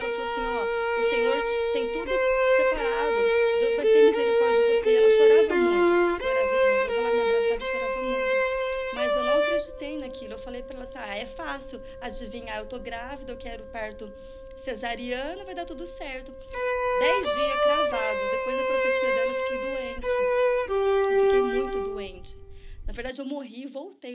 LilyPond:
\new Staff \with { instrumentName = "violin" } { \time 4/4 \tempo 4 = 87 ais'2. c''4 | ais'4. a'8 ais'4 a'4 | f'4 c''4 ais'4 c''4~ | c''4 d''4 c''2~ |
c''1~ | c''1 | b'4 d''4 c''2~ | c''4 b'4 g'2 | }